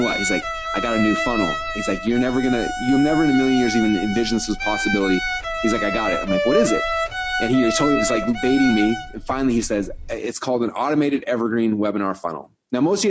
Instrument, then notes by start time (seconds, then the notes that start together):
violin
0.00 F#5
0.42 E5
2.10 F#5
4.59 G5
5.00 F#5
5.43 E5
6.27 D5
6.66 E5
7.11 F#5
7.52 E5
8.33 F#5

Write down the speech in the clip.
What?" He's like, "I got a new funnel." He's like, "You're never gonna, you'll never in a million years even envision this as a possibility." He's like, "I got it." I'm like, "What is it?" And he totally was like baiting me. And finally, he says, "It's called an automated evergreen webinar funnel." Now, most of you